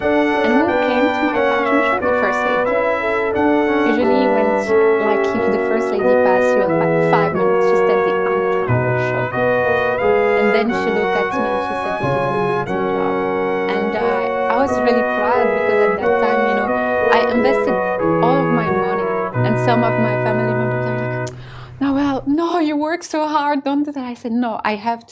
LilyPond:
<<
  \new Staff \with { instrumentName = "trumpet" } { \time 4/4 \tempo 4 = 90 fis''4 g''4 fis''8 e''8 d''4 | e''4 fis''4 e''2~ | e''4 dis''4 e''4 cis''4~ | cis''4 b'4 dis''4 f''4 |
fis''4 gis''2 fis''4~ | fis''2 dis''4 e''4 | fis''4 dis''4 e''8 dis''8 cis''4~ | cis''4 b'2. | }
  \new Staff \with { instrumentName = "horn" } { \time 4/4 a'4 b'4 cis''4 b'4~ | b'8 a'4. b'4 a'8 g'8 | fis'2 gis'4 fis'4~ | fis'2 b'2 |
ais'4 b'8 cis''16 dis''16 cis''8 gis'8 ais'4~ | ais'4 cis''4 b'2 | cis''4 b'2. | ais'4 fis'2. | }
  \new Staff \with { instrumentName = "trombone" } { \time 4/4 d'2 cis'4 fis'4 | e'4 d'8 cis'8 d'4 cis'4~ | cis'4 b2 ais4~ | ais4 dis'4 fis'4 gis'4 |
cis'8 fis'4. f'4 cis'4~ | cis'4 fis'2 gis'4 | fis'2 e'8 fis'8 gis'4 | fis'8 e'8 dis'2. | }
  \new Staff \with { instrumentName = "tuba" } { \time 4/4 d'8 cis'8 b4 ais4 b4 | cis'4 d'4 g4 a4 | ais4 b4 e4 fis4~ | fis4 b,4 b8 ais8 gis4 |
fis4 cis'4 cis4 fis4~ | fis4 ais4 b4 ais8 gis8 | ais4 b8 ais8 gis8 fis8 e4 | fis4 b,2. | }
>>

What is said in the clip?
And who came to my fashion show? The first lady. Usually, when she, like if the first lady passed, she will like five minutes. She stayed the entire show, and then she looked at me and she said, "You did an amazing job." And uh, I was really proud because at that time, you know, I invested all of my money, and some of my family members are like, "No, well, no, you work so hard, don't do that." I said, "No, I have